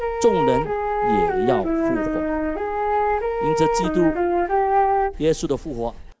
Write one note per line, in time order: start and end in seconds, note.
0.00 0.64 A#4
0.64 1.28 G#4
1.28 1.60 F#4
1.64 1.95 E4
1.95 2.56 D#4
2.56 3.20 G#4
3.20 3.83 A#4
3.83 4.15 D#4
4.15 4.47 F4
4.48 5.12 G4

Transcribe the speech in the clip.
众人也要复活。因着基督耶稣的复活